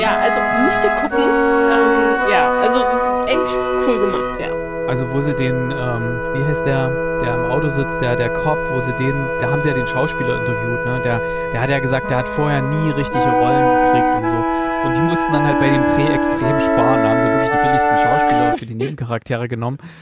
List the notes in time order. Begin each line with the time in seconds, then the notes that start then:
0.00 G#3 B3 G#4 E5
1.09 A#3 C#4 F#4 C#5
2.17 B3 D#5
3.28 B2 F#4 B4
4.38 E3 G#4 E5
12.02 G#3
13.11 B3 D#4 F#5
14.20 E4 G#5
15.29 D4
16.39 C#4 A4 E5
17.47 D4 F#5